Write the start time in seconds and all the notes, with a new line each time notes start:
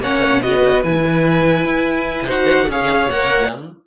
0.00 A#3 C#4 C#5 F#5
0.41 B3 F#4 B4 D#5
0.82 E3 E4 G#5
1.64 E4
2.25 D#4 F#4 C5 F#5
2.68 C#4 G#4 C#5 F5
3.10 A#3 A#4 F#5